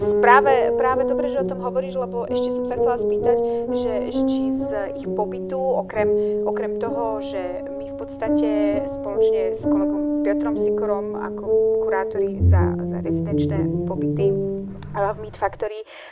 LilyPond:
\new Staff \with { instrumentName = "tuba" } { \time 4/4 \tempo 4 = 131 gis4 ais4 b4 fis4~ | fis4 b4 ais8 gis8 ais4 | b4 c'4 cis'4 fis4~ | fis4 gis2 cis'4~ |
cis'2 d'4 cis'4 | a4 d'2 gis4~ | gis4 a4. g8 f,8 f8~ | f8 e8 d8 e8 f8 d8 g4 | }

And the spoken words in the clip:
práve, práve dobre, že o tom hovoríš, lebo ešte som sa chcela spýtať, že, že či z ich pobytu, okrem, okrem toho, že my v podstate spoločne s kolegom Piotrom Sikorom ako kurátori za, za rezidenčné pobyty v Meat Factory,